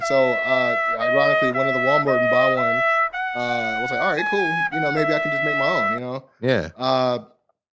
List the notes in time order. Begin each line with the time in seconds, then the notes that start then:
0.00 E5
0.99 D#5
1.53 E5
2.06 D#5
2.56 E5
3.12 F#5
4.16 G#5
4.71 F#5
4.96 E5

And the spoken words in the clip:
So, uh, ironically, went to the Walmart and buy one. Uh, I was like, all right, cool. You know, maybe I can just make my own. You know, Yeah, uh,